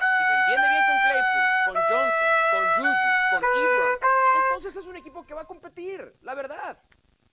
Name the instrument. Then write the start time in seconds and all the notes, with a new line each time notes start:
trumpet
0.00 F#5
0.56 G5
1.13 F#5
1.74 E5
2.83 F#5
3.41 B4
4.02 C5